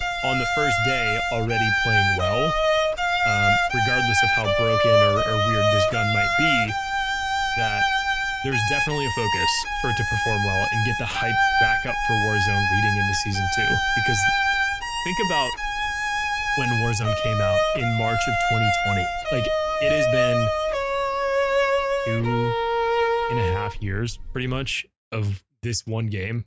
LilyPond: \new Staff \with { instrumentName = "violin" } { \time 4/4 \tempo 4 = 81 f''2 g''4 dis''4 | f''4 g''4 d''4 dis''4 | f''4 g''2~ g''8 gis''8 | ais''4 gis''2 g''4 |
gis''2 g''2 | ais''4 gis''2 dis''4 | f''2 dis''2 | cis''2 ais'2 | }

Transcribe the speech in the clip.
on the first day already playing well, um, regardless of how broken or, or weird this gun might be. That there's definitely a focus for it to perform well and get the hype back up for Warzone leading into season two. Because think about when Warzone came out in March of 2020. Like it has been two and a half years pretty much of this one game.